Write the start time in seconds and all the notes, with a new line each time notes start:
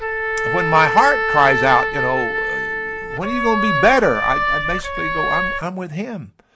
0.00 A4
3.21 C#5
4.01 D5
4.83 C#5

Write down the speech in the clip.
When my heart cries out, you know, uh, when are you going to be better? I, I basically go, I'm I'm with him.